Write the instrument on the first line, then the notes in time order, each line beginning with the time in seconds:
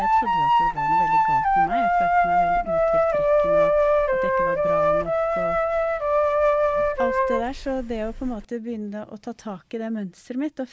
flute
0.00 A5
0.24 A#5
0.75 A5
1.43 G5
1.68 F5
2.65 E5
3.12 D5
4.07 C5
4.56 D5
5.04 E5
5.99 D5
6.96 C5